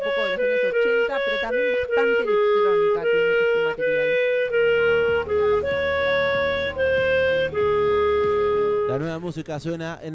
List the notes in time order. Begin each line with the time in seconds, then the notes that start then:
0.00 C#5
0.37 B4
0.72 A#4
1.10 C#5
1.49 B4
1.88 A#4
2.24 G#4
3.00 A#4
3.77 B4
4.50 A#4
5.25 G#4
5.62 C#5
6.75 C5
7.51 G#4